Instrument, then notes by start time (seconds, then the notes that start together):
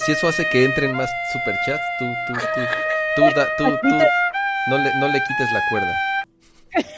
trumpet
0.00 D#5
0.93 F5
2.40 D#5
3.82 F5
4.33 G5
5.28 G#5
5.75 G5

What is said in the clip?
Si eso hace que entren más superchats, tú, tú, tú, tú, tú, tú, no, le, no le quites la cuerda.